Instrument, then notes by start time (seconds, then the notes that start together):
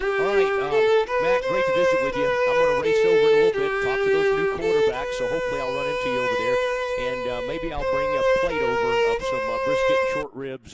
violin
0.00 G4
0.71 A4
1.07 B4
1.41 C5
2.12 B4
2.82 A4
3.53 G4
4.61 A4
4.92 B4
7.80 C5
8.48 A#4
9.19 C5